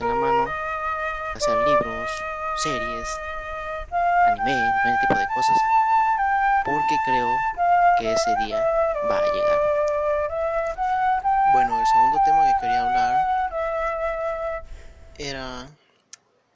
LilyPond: \new Staff \with { instrumentName = "flute" } { \time 4/4 \tempo 4 = 131 ais'4 dis''2 d''4 | dis''1~ | dis''8 f''4 g''2 a''8~ | a''4. g''4 a''4.~ |
a''8 f''4 e''8 f''16 g''16 e''4 d''8~ | d''2~ d''8 e''4 fis''8~ | fis''8 g''4 a''4 g''4 fis''8~ | fis''4. e''2~ e''8 | }